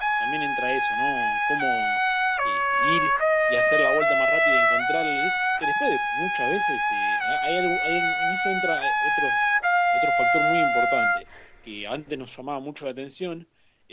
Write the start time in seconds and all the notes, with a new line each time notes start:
0.00 G#5
1.59 F#5
2.38 C#5
3.19 D#5
3.99 E5
4.79 F#5
5.61 G#5
7.20 F#5
8.80 G#5
9.63 F5